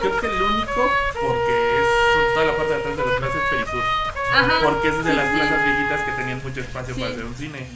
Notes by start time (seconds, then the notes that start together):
0.00 A#4
0.21 D#5
0.66 C#5
1.14 A#4
2.97 B4
3.21 C#5
3.65 D#5
4.15 C#5
4.37 B4
4.59 A#4
5.03 G#4